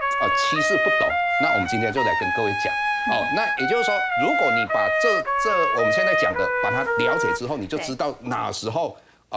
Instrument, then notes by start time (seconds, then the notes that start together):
trumpet
0.00 C#5
0.55 D#5
1.09 F5
1.65 F#5
1.96 A#5
2.21 G#5
3.57 F#5
4.11 F5
4.68 D#5
5.25 C#5
5.78 D#5
6.34 B4
6.86 A#4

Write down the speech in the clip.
呃趋势不懂？那我们今天就来跟各位讲哦。那也就是说，如果你把这这我们现在讲的把它了解之后，你就知道哪时候啊